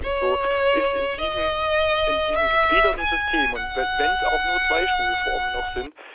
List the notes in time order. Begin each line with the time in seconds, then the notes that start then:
0.03 C#5
1.18 D#5
2.35 E5
2.97 G#5
3.55 F#5